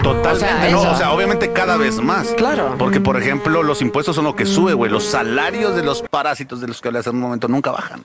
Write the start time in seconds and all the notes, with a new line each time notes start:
0.01 A#3
0.55 F3
1.08 A#3
1.65 A3
2.21 A#3
2.49 G#3
2.77 G3
3.30 G#3
4.36 G3
4.94 G#3
5.50 A#3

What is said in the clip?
totalmente. O sea, no, eso. o sea, obviamente cada vez más. Claro. Porque, por ejemplo, los impuestos son lo que sube, güey. Los salarios de los parásitos de los que hablé hace un momento nunca bajan.